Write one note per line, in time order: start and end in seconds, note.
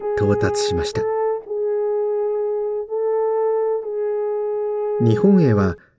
0.00 0.93 G#4
0.93 1.41 A4
1.46 2.88 G#4
2.88 3.82 A4
3.82 5.74 G#4